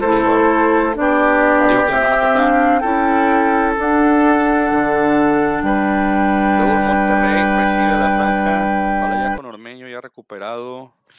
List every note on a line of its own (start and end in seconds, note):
0.00 0.96 A3
0.00 0.93 E4
0.00 0.94 A4
0.00 0.94 C5
0.93 1.90 B3
0.93 1.86 D4
0.93 1.90 D5
1.00 2.80 G4
1.87 2.34 C4
1.87 2.83 C4
1.87 2.37 E5
2.34 2.81 D4
2.34 2.79 F5
2.79 3.76 C#4
2.79 3.76 E4
2.79 5.61 A4
2.79 3.73 G5
3.77 4.71 D4
3.77 9.38 D4
3.77 5.61 F#5
4.71 5.62 D3
5.61 9.37 G3
5.61 9.38 B4
5.61 9.36 G5